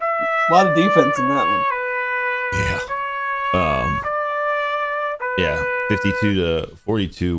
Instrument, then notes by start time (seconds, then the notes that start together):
trumpet
0.00 E5
0.58 D5
1.15 C#5
1.70 B4
2.87 C#5
4.03 D5
5.20 B4